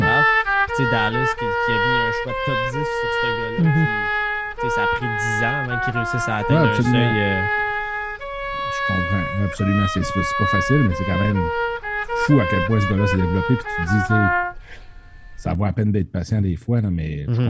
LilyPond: \new Staff \with { instrumentName = "oboe" } { \time 4/4 \tempo 4 = 132 a'4 g'8 ais'4 a'8 ais'4~ | ais'4 c''4 ais'2 | gis'2 ais'4 gis'4~ | gis'8 fis'8 f'4 ais'4 gis'4~ |
gis'2 cis''2~ | cis''4 dis''4 cis''2 | c''4 ais'4 gis'8 ais'8 c''4 | cis''8 b'8 ais'4 gis'8 fis'8 f'4 | }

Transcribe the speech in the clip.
draft. Puis, tu sais, Dallas qui, qui a mis un choix de top 10 sur ce gars-là, Mhm. qui, tu sais, ça a pris 10 ans avant qu'il réussisse à atteindre Ouais, un seuil. euh, Je comprends, absolument. C'est, pas facile, mais c'est quand même fou à quel point ce gars-là s'est développé. Puis tu te dis, tu sais, ça vaut à peine d'être patient des fois, là, mais je Mhm.